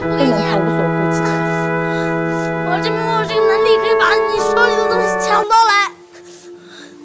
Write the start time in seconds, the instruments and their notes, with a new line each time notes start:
0.00 tuba E3, trombone E4, horn G#4, trumpet B4
3.25 tuba A3, horn A4, trumpet C#5
4.35 tuba G#3, trombone F#4, trumpet D5
4.89 tuba F#3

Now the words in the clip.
根本他无所顾忌的。我证明我有这个能力，可以把你手里的东西抢到来，